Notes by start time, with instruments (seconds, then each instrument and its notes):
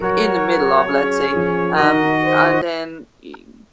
0.00 tuba F#3, trombone F#4, horn A#4, trumpet C#5
0.86 trombone C#4, horn G#4
1.34 tuba F3
1.73 tuba D#3, trombone F#4, horn A#4, trumpet D#5
2.22 horn C5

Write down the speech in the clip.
in the middle of, let's say, um, and then